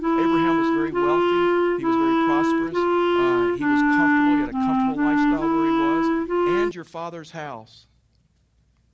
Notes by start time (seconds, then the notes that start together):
0.00 E4
0.91 F4
1.80 E4
2.71 F4
3.58 D4
4.49 C4
4.94 D4
5.38 E4
6.26 F4